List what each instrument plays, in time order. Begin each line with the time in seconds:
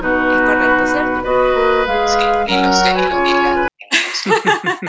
0.00 bassoon B2, clarinet D#4, oboe F#4, flute B4
1.23 bassoon B3, clarinet F#4, oboe B4, flute D#5
1.54 bassoon A#3
1.86 bassoon G#3, clarinet G#4, flute F5
2.46 bassoon F#3, clarinet C#4, oboe A#4, flute F#5
2.79 clarinet F#4
2.94 oboe B4, flute G#5
3.09 bassoon C#3, clarinet F4, oboe C#5
3.55 oboe B4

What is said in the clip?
Es correcto, ¿cierto? Sí, ni lo sé, ni lo diga.